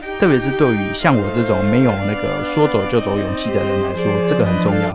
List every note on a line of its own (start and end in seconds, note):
0.00 1.97 D#4
0.00 0.99 D#4
0.00 1.01 G4
0.00 0.99 G5
0.99 1.98 A3
0.99 1.99 C5
0.99 2.95 F5
1.98 2.96 B3
1.98 2.96 D4
1.98 3.45 D5
2.96 3.94 C4
2.96 3.45 D#4
2.96 3.94 D#5
3.45 3.94 G4
3.45 4.43 C5
3.94 4.92 F3
3.94 4.43 G#4
3.94 4.43 D5
4.43 4.92 D4
4.43 4.68 B4
4.43 4.66 D#5
4.66 4.92 A4
4.66 4.91 F5